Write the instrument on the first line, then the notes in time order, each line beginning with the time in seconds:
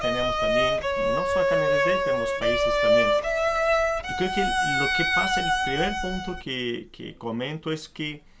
violin
0.00 D#5
0.81 C#5
2.41 D5
3.23 E5
4.03 F#5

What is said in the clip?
tenemos también, no solo acá en RD, pero en los países también. Y creo que lo que pasa, el primer punto que, que comento es que